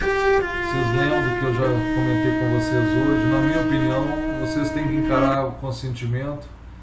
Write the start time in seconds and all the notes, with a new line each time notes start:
0.01 G4
0.41 F4
1.64 D#4
5.13 C#4